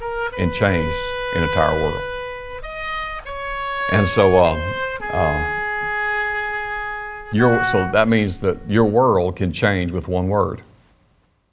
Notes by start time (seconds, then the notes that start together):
0.00 A#4
0.32 B4
2.62 D#5
3.25 C#5
4.44 C5
4.99 G#4
7.38 F#4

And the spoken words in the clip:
and changed an entire world. And so, uh, uh, your, so that means that your world can change with one word.